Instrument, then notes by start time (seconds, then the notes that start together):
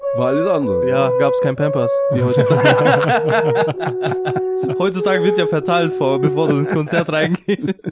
horn
0.00 C#5
0.62 B4
1.57 C#5
2.17 B4
3.11 A#4
3.74 F#4
4.95 G#4
5.58 F#4